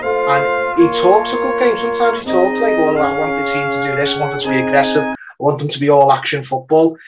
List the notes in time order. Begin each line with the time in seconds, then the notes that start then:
0.00 A3 F4 C5 F5
0.77 A#3 A#4 C#5
2.25 C4 D#4 G#4 D#5
2.96 C#4 F5
4.05 F#5
4.44 C4 D#4 G#5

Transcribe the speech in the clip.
and he talks a good game. Sometimes he talks like, "Well, I want the team to do this. I want them to be aggressive. I want them to be all action football.